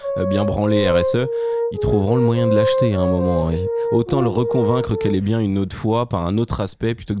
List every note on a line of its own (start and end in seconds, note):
0.00 0.58 C#5
0.60 1.17 C5
1.18 1.74 A#4
1.74 2.03 G#4
2.06 2.33 A#4
2.33 2.91 C5
2.91 3.18 C#5
3.18 3.47 C5
3.49 4.06 A#4
4.06 4.33 F4
4.33 4.90 A#4
4.90 5.19 A4